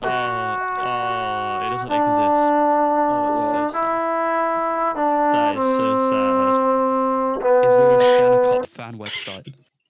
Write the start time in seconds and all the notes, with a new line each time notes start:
0.03 F#4
1.88 D4
3.73 E4
4.95 D4
5.54 C4
7.41 B3